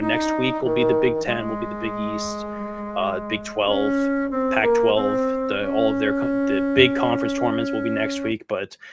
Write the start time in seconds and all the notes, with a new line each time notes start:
0.00 D#4
0.64 D#3
1.26 G#3
3.66 C#4
4.30 C4
4.61 A#3
4.95 C4
5.61 C#4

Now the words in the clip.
Next week will be the Big Ten, will be the Big East, uh, Big Twelve, Pac twelve. The all of their the big conference tournaments will be next week, but